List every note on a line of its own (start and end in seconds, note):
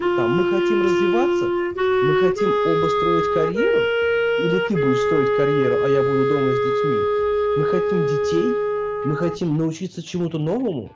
0.00 1.75 F4
1.75 2.34 F#4
2.34 3.52 G#4
3.53 4.71 A#4
4.72 9.39 G#4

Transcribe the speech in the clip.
Там, мы хотим развиваться? Мы хотим оба строить карьеру? Или ты будешь строить карьеру, а я буду дома с детьми? Мы хотим детей? Мы хотим научиться чему-то новому?